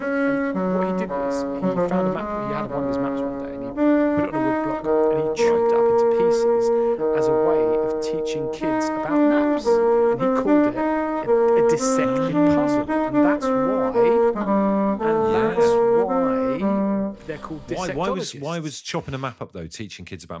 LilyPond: \new Staff \with { instrumentName = "bassoon" } { \time 4/4 \tempo 4 = 112 cis'4 fis4 cis4 fis16 f16 fis8 | gis4 cis2 d'4 | dis'4 dis4 ais2~ | ais4 dis2. |
dis'4 d'4 ais4 c'8 d'8 | dis'4 ais4 c'4 d'4 | dis'8 d'8 c'4 ais8. gis16 g4 | a4 ais4 c'4 g4 | }